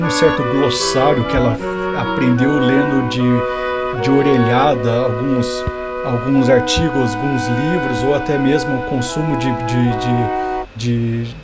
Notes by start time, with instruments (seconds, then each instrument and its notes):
0.00 bassoon B3, clarinet D4, oboe C#5, flute D5
0.39 clarinet F#4, oboe B4
0.77 bassoon E3, clarinet G4, flute C#5
1.18 clarinet C#4, flute D5
1.37 flute E5
1.58 bassoon F#3, clarinet F#4, oboe A#4, flute C#5
2.01 clarinet E4
2.35 bassoon B2, clarinet D#4, oboe F#4, flute B4
3.16 bassoon B3, clarinet F#4, oboe B4, flute D#5
3.94 bassoon A#3, oboe C#5, flute F#5
4.72 bassoon B3, oboe B4, flute D#5
6.31 clarinet D#4, flute F#5
9.04 bassoon E4, clarinet E4, flute G#5
9.84 bassoon D#4, clarinet F#4, flute F#5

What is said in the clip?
um certo glossário que ela aprendeu lendo de, de orelhada alguns, alguns artigos, alguns livros, ou até mesmo o consumo de, de, de, de,